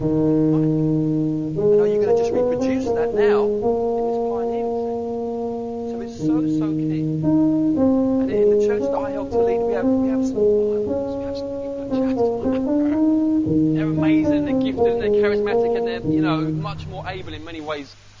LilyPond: \new Staff \with { instrumentName = "tuba" } { \time 4/4 \tempo 4 = 116 dis2. gis4 | ais8 b8 c'8 ais8 gis4 ais4~ | ais1 | dis2 dis'4 c'4 |
gis4 cis'4 ais4 c'4 | gis4 cis'2 c'8 ais8 | c'8 d'8 dis'4 dis4 dis'8 d'8 | c'8 ais8 gis4 ais4 dis4 | }